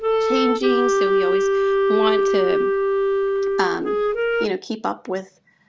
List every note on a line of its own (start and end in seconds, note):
0.00 0.60 A4
0.60 3.79 G4
3.82 4.14 G#4
4.14 4.46 A#4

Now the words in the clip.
changing, so we always want to, um, you know, keep up with